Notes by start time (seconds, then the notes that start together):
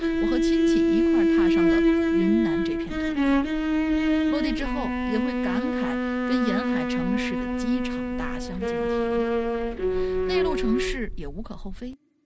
0.00 E4
2.89 D#4
3.15 C#4
3.44 D#4
4.63 B3
8.60 A#3
9.78 F#3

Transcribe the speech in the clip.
我和亲戚一块踏上了云南这片土地。落地之后，也会感慨跟沿海城市的机场大相径庭。内陆城市也无可厚非。